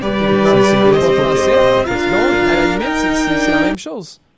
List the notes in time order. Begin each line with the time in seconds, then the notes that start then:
0.00 G3 G4 B4 D5
0.92 C4 C5 D#5
1.84 D4 F4 A#4 F5
2.79 D#4 G5
3.27 D4